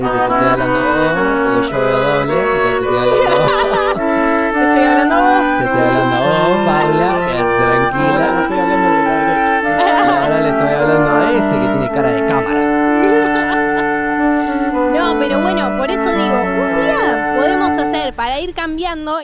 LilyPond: <<
  \new Staff \with { instrumentName = "flute" } { \time 4/4 \tempo 4 = 106 fis'4 b'4 cis''4 e''4~ | e''4 d''2 e''4 | fis''4 g''2 a''4~ | a''4 g''2 a''4 |
g''4 f''4 e''4 d''4 | e''2 fis''2~ | fis''2. e''4~ | e''2 fis''2 | }
  \new Staff \with { instrumentName = "oboe" } { \time 4/4 dis'8 e'8 fis'2 b'4 | cis''4 b'2 a'4~ | a'4 b'4 c''2~ | c''8 d''16 e''16 d''4 c''8 ais'8 a'4~ |
a'2~ a'8 g'8 f'4 | ais'4 a'2.~ | a'2 b'2 | a'1 | }
  \new Staff \with { instrumentName = "clarinet" } { \time 4/4 b8 cis'8 dis'4 cis'4 gis'4 | fis'2 g'4 e'4 | d'2 e'4 f'4~ | f'2 e'2~ |
e'4 d'4 cis'4 d'4~ | d'4 cis'4 d'2~ | d'1 | cis'8 b8 cis'4 d'2 | }
  \new Staff \with { instrumentName = "bassoon" } { \time 4/4 b,4 b4 ais4 gis4 | ais4 b2 cis'4 | d'4 b4 c'4 f8 g8 | a8 f8 ais4 c'4 cis'4~ |
cis'4 d'4 a4 ais8 a8 | g4 a4 d2~ | d4 d'8 cis'8 b8 a8 g4 | a8 g8 fis8 e8 d2 | }
>>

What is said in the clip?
¿viste? Te estoy hablando a vos, porque yo veo doble, entonces te estoy hablando a vos. Te estoy hablando a vos. Te estoy hablando a vos, Paula, quédate ahora le tranquila. estoy hablando al de la derecha. Ahí. Y ahora le estoy hablando a ese que tiene cara de cámara. No, pero bueno, por eso digo, un día podemos hacer para ir cambiando